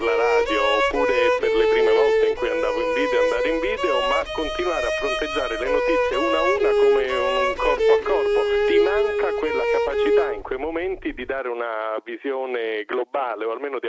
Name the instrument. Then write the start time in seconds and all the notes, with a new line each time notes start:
violin
0.00 A#4
0.45 C#5
0.93 B4
1.40 A4
2.36 B4
3.76 C#5
4.25 D#5
5.65 B4
6.11 C#5
6.58 G#4
7.08 C#5
7.57 B4
7.78 A4
8.04 G#4
9.43 A#4
9.92 G#4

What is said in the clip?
la radio oppure per le prime volte in cui andavo in video, andare in video, ma continuare a fronteggiare analizzare le notizie una a una come un corpo a corpo. Ti manca quella capacità in quei momenti di dare una visione globale o almeno di